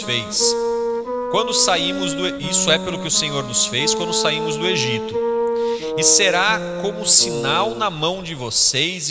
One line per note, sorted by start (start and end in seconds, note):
0.00 0.34 G#3
0.38 1.03 A#3
1.03 1.71 B3
1.72 2.40 C#4
2.41 3.09 F#3
3.11 3.76 G#3
3.76 5.11 A3
5.11 5.78 A#3
5.78 6.46 D#3
6.46 7.14 F3
7.17 7.85 A#2